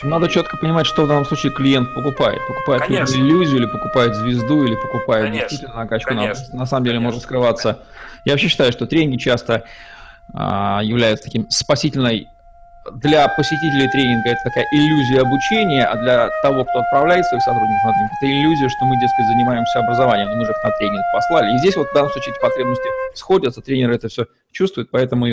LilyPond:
\new Staff \with { instrumentName = "flute" } { \time 4/4 \tempo 4 = 83 dis''2. c''4 | cis''4 dis''4 c''4 f''4~ | f''1~ | f''1~ |
f''2 g''2 | gis''4 g''8 f''8 dis''4 f''4 | g''4 gis''4 g''4 f''4 | dis''4 f''4 cis''4 c''4 | }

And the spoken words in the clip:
Надо и... четко понимать, что в данном случае клиент покупает. Покупает Конечно. иллюзию, или покупает звезду, или покупает Конечно. действительно накачку. Конечно. На, на самом деле Конечно. может скрываться. Я вообще считаю, что тренинги часто а, являются таким спасительной для посетителей тренинга это такая иллюзия обучения, а для того, кто отправляет своих сотрудников на тренинг, это иллюзия, что мы, дескать, занимаемся образованием, но мы же их на тренинг послали. И здесь вот в данном случае эти потребности сходятся, тренеры это все чувствуют, поэтому и